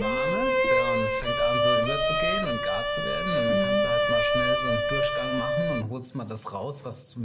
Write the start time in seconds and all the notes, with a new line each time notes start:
0.00 C5
1.24 D5
1.85 D#5
2.45 D5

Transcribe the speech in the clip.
warm ist, ja und es fängt an so überzugehen und gar zu werden und dann mhm. kannst du halt mal schnell so einen Durchgang machen und holst mal das raus, was